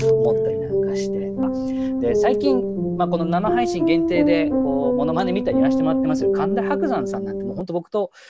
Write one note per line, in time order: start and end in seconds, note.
0.00 0.69 A3
0.69 1.36 G3
1.36 2.05 C4
2.08 2.42 G#3
2.42 2.76 G3
2.76 3.45 F3
3.47 3.78 F4
3.78 4.12 E4
4.15 4.49 D4
4.50 4.81 C4
4.81 5.50 B3
5.51 6.19 C4
6.19 7.57 G3